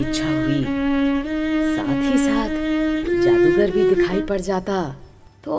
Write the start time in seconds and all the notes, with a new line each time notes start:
0.00 D#4
0.64 C#4
1.24 D#4
1.84 C#4
2.44 D#4
3.05 F4
3.68 F#4
3.94 F4
4.10 D#4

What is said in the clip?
इच्छा हुई। साथ ही साथ जादूगर भी दिखाई पड़ जाता। तो